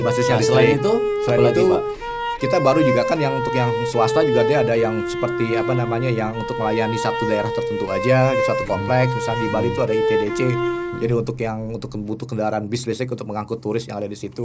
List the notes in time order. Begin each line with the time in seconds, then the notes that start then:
0.00 B4
0.39 A4
0.77 G#4
1.99 A#4
2.39 C5
3.15 A#4
3.93 A4
4.75 F4
6.32 A#4
7.87 C5
8.68 A#4
9.86 A4
10.27 F4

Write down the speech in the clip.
Basisnya Nah, Selain listrik. itu, Selain apa lagi itu, Pak? Kita baru juga kan yang untuk yang swasta juga dia ada yang seperti apa namanya yang untuk melayani satu daerah tertentu aja suatu kompleks misalnya di Bali itu ada ITDC jadi untuk yang untuk butuh kendaraan bis listrik untuk mengangkut turis yang ada di situ